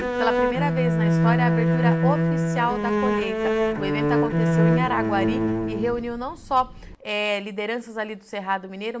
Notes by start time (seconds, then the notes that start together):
0.00 B3
0.55 E3
2.68 G#3
3.22 A3
3.76 D3
4.31 E3
4.85 A2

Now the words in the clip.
pela primeira vez na história a abertura oficial da colheita. O evento aconteceu em Araguari e reuniu não só é, lideranças ali do Cerrado Mineiro,